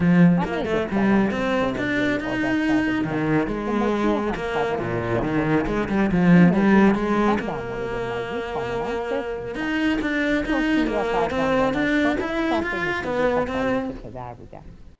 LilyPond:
\new Staff \with { instrumentName = "cello" } { \time 4/4 \tempo 4 = 138 f4 ais8 a8 g4 c'4 | d'4 dis'2 dis4 | gis2 ais4 ais,4 | dis4 gis8 g8 f4 g4 |
gis4 ais2.~ | ais2 dis'4 d'4 | dis'4 ais4 c'4 d'4 | e'4 f'4 b4 c'4 | }